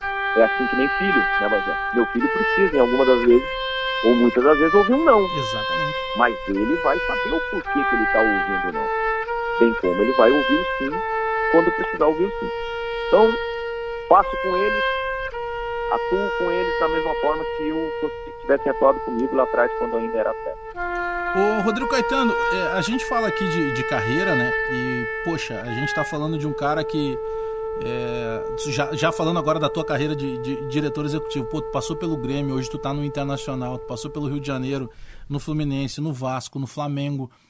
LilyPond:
\new Staff \with { instrumentName = "oboe" } { \time 4/4 \tempo 4 = 55 g'2 a'8 b'8 c''4 | d''8 c''4. b'4 g'4 | a'8 ais'8 c''4 a'4 ais'4~ | ais'4 c''4 ais'2~ |
ais'4 a'2 f'4 | ais'4 a'2~ a'8 gis'8 | a'1~ | a'1 | }